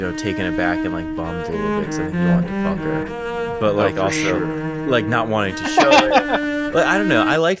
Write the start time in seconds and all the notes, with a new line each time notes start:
0.01 D#4
1.25 A#3
1.53 G#3
1.85 D#3
2.12 F3
2.47 G3
2.76 D#3
3.06 A#3
3.65 D#3
5.49 D#4
6.11 D4
6.73 D#4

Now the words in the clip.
know taken aback and like bummed a little bit because I think he wanted to fuck her, but oh, like oh, also sure. like not wanting to show it. Like I don't know, I like